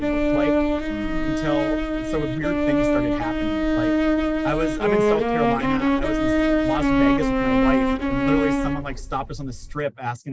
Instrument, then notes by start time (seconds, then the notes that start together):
viola
0.00 D4
0.80 D#4
2.42 D4
3.20 D#4
4.79 G#3
5.19 A#3
5.60 C4
5.80 C#4
6.03 D#4
6.80 C#4
7.19 C4
8.00 C#4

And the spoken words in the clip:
looked like mm. until so weird things started happening. Like I was I'm in South Carolina. I was in Las Vegas with my wife, and literally someone like stopped us on the strip asking